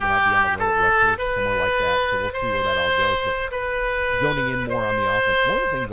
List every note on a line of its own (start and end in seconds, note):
0.00 0.57 G4
0.58 1.17 A4
1.18 2.33 B4
2.33 3.50 C5
3.51 4.68 B4
4.69 5.87 C5